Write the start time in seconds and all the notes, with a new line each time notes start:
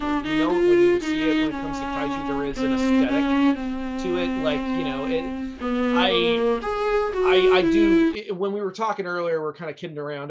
0.00 D4
0.24 D#4
0.49 F4
1.01 D#4
1.50 C#4
2.56 C4
3.07 C#4
3.54 C4
5.60 B3
6.08 A#3
6.61 G#4
7.13 F#4
7.62 E4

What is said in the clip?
Where you know it when you see it. When it comes to kaiju, there is an aesthetic to it. Like you know it. I I I do it, when we were talking earlier, we are kind of kidding around